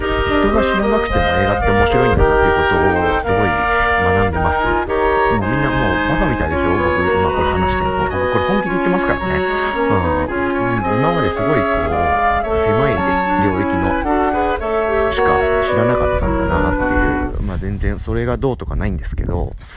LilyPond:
<<
  \new Staff \with { instrumentName = "flute" } { \time 4/4 \tempo 4 = 111 dis''2 f''2 | g''2 f''2 | g''8 gis''8 ais''4 gis''2~ | gis''4 ais''2 gis''4~ |
gis''4 ais''2 gis''4~ | gis''4 e''4 f''4 e''4 | a''4 gis''4 fis''4 e''4 | fis''8 e''8 d''4 cis''8 b'4. | }
  \new Staff \with { instrumentName = "oboe" } { \time 4/4 ais'4 c''8 dis''4. d''8 c''8 | ais'4. c''8 d''2 | ais'4 cis''4 c''2 | cis''4. b'8 cis''8 ais'8 dis''4 |
cis''2. gis'8 cis''8 | dis''4 cis''4 d''4 cis''4~ | cis''4. b'8 a'8 b'8 cis''4~ | cis''4. b'8 ais'4 fis'4 | }
  \new Staff \with { instrumentName = "clarinet" } { \time 4/4 g'2 c''4 ais'8 gis'8 | g'4. a'8 ais'2 | dis'8 f'8 g'4 dis'2 | f'4 fis'2. |
f'4 fis'4 cis'8 dis'8 f'4 | gis'2. a'4 | cis'8 d'8 e'4 fis'8 gis'8 a'8 g'8 | fis'2 e'8 d'4. | }
  \new Staff \with { instrumentName = "bassoon" } { \time 4/4 dis'8 d'8 c'8 ais8 gis4 ais4 | dis4 dis'4 ais2 | dis'4 dis4 gis2 | cis'8 b8 ais8 gis8 fis4 b4 |
cis'4 fis8 gis8 ais8 b8 cis'4 | c'4 cis'4 gis4 a4 | fis4 cis'4 d'4 a4 | ais4 b4 fis4 b,4 | }
>>